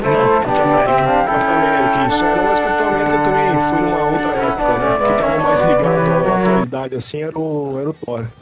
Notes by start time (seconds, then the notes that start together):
0.00 A3 E4 A4 C5
0.44 B3 D4 G4 D5
0.84 C4 E5
1.06 D4 F5
1.25 C#4 E4 A4 G5
2.08 D4 F#5
2.90 D3
4.18 D4
4.36 C#4 E4
4.57 B3 D4 D5
4.79 A3 C#4
4.98 G#3 B3 E5
5.21 A#3 C#4 C#5
5.38 B3 D4 D5
5.58 F#4 B4
5.82 E3 G4 C#5
6.22 F#3 F#4 A#4
6.44 E4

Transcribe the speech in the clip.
Não, Capitão América. Capitão América, isso. É, não, mas Capitão América também foi numa outra época, né? Que tava mais ligado à atualidade, assim, era o, era o Thor.